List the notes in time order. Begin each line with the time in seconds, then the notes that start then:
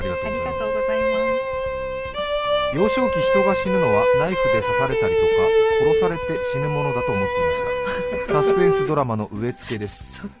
0.00 C5
2.14 D5
2.76 C5
3.65 B4
4.31 C5
4.60 B4
4.90 A4
6.13 B4
8.28 G4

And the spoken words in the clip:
ありがとあうございます。幼少期人が死ぬのはナイフで刺されたりとか殺されて死ぬものだと思っていました。サスペンスドラマの植え付けです。